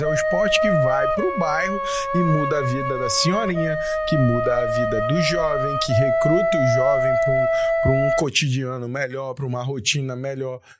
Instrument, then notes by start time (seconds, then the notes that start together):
flute
0.00 D#5
1.17 C#5
3.53 D#5
5.87 E5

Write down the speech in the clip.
É o esporte que vai para o bairro e muda a vida da senhorinha, que muda a vida do jovem, que recruta o jovem para um, um cotidiano melhor, para uma rotina melhor,